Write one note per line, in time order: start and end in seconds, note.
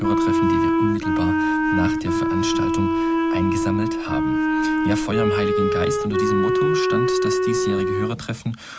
0.00 0.99 E4
0.99 2.01 D#4
2.02 4.05 E4
4.05 5.07 D#4
5.08 6.10 G#4
6.10 8.12 F#4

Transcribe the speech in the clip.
Hörertreffen, die wir unmittelbar nach der Veranstaltung eingesammelt haben. Ja, Feuer im Heiligen Geist. Unter diesem Motto stand das diesjährige Hörertreffen